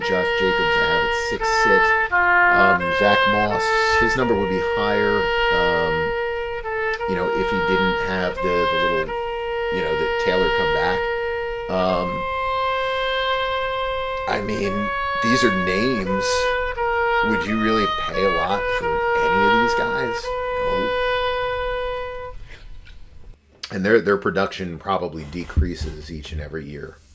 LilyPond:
\new Staff \with { instrumentName = "oboe" } { \time 4/4 \tempo 4 = 86 ais'2 a'4 f'4 | c''4 a'4 ais'2~ | ais'4. a'8 ais'2 | c''4 ais'2.~ |
ais'4 c''2.~ | c''4 cis''2 b'4 | ais'4 dis''4 cis''8 b'8 ais'4~ | ais'4 b'2. | }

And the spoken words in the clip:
Josh Jacobs I have at six six. Um, Zack Moss, his number would be higher. Um, you know, if he didn't have the the little, you know, that Taylor come back. Um, I mean, these are names. Would you really pay a lot for any of these guys? No. And their their production probably decreases each and every year.